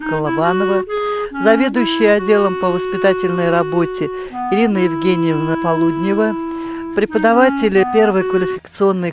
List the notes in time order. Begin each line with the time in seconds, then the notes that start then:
0.00 D#4
0.23 E4
0.41 F#4
0.86 G#4
1.30 C#4
1.72 E4
2.15 F#4
4.29 B3
4.71 E4
7.07 D#4
7.27 C#4
7.72 B3
8.15 F#4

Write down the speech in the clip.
Колованова, заведующая отделом по воспитательной работе Ирина Евгеньевна Полуднева, преподаватели первой квалификационной